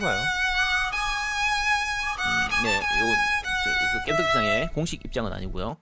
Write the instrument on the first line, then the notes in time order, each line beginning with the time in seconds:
violin
0.00 F#5
0.91 G#5
2.18 F#5
2.51 G#5
2.64 A5
2.80 G#5
3.43 F#5
4.07 E5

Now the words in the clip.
봐요. 음, 네, 요, 저, 그, 겜덕비상의 공식 입장은 아니고요